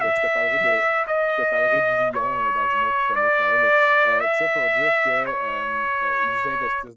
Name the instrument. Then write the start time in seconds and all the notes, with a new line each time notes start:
trumpet
0.00 E5
1.07 D#5
2.13 C#5
3.15 D5
4.20 E5
5.25 C#5